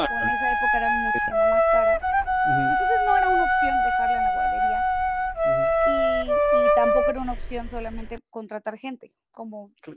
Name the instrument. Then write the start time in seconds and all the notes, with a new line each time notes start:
flute
0.00 G#5
1.31 E5
2.01 F#5
2.11 G5
2.25 F#5
5.34 E5
6.26 D5